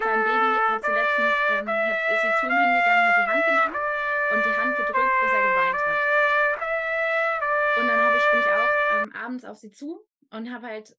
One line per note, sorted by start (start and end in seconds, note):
0.00 0.81 A4
0.82 1.64 D5
1.67 2.49 E5
2.49 3.27 F5
3.27 3.68 E5
3.72 4.93 D5
4.93 5.73 C5
5.73 6.55 D5
6.60 7.40 E5
7.40 9.04 D5